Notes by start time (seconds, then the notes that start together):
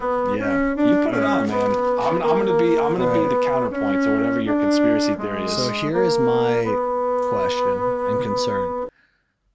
0.00 B3
0.39 C#4
0.76 D4
1.10 C#4
1.50 B3
2.22 A#3
2.98 B3
3.70 C#4
4.45 D4
5.17 G#3
5.93 A#3
6.64 B3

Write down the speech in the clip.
Yeah. You put it Alright. on, man. I'm I'm gonna be I'm gonna be Alright. the counterpoint to whatever your conspiracy theory is. So here is my question and concern.